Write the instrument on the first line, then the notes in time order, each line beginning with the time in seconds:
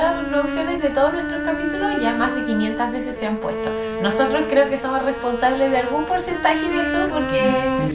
cello
0.00 C#4
0.79 D4
3.14 A3
4.72 A#3
6.31 D#4
6.71 D4
7.09 C4